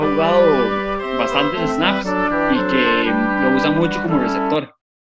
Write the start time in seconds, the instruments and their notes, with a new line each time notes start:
0.00 bassoon G3, clarinet G4, oboe B4, flute D5
0.98 bassoon C4, oboe C5, flute E5
1.28 bassoon B3
1.53 bassoon A3, clarinet C4
1.78 bassoon G3, oboe B4
2.03 bassoon F#3, clarinet D4, oboe A4, flute D5
2.29 bassoon E3, oboe G4
2.54 bassoon F#3, oboe A4, flute C5
2.82 bassoon D3
3.03 bassoon G3, oboe G4, flute B4
3.82 oboe F#4
4.07 clarinet C#4, oboe E4, flute A4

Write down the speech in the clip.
jugado bastantes snaps y que lo usa mucho como receptor